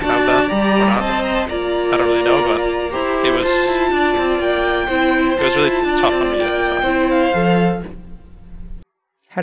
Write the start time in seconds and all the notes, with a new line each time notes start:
0.00 D4 F#4 D5 A5
0.47 G3 G4 A#5
0.98 C4 C5 D#5 A5
1.22 A#5
1.34 A5
1.48 A#3 F4 D5 A#5
2.90 E4 G4 C5
3.42 F4 A5
3.67 E4
3.91 D4 D5
4.17 C4
4.39 A#3 G5
4.86 C4 E4 C5
5.37 F4 A5
5.63 E4
5.84 D4 D5
6.11 C4
6.38 A#3 G5
6.81 C4 E4 C5
7.10 F5
7.33 F3 A4